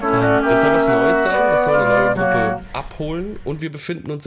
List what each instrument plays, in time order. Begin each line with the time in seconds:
0.00 bassoon A3, clarinet C#4, oboe E4, flute C#5
0.20 oboe F#4, flute D5
0.41 bassoon A#3, oboe G4, flute E5
0.86 oboe F#4
1.29 clarinet B3, bassoon B3, flute D5
1.72 clarinet G#3, oboe F4
2.14 bassoon F#3, clarinet A#3, oboe F#4, flute C#5